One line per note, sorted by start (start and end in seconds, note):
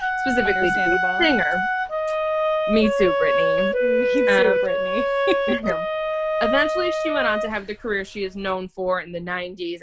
0.00 1.87 F#5
1.88 2.81 D#5
2.81 3.73 C#5
3.73 4.66 B4
4.66 5.60 C#5
5.62 7.50 D#5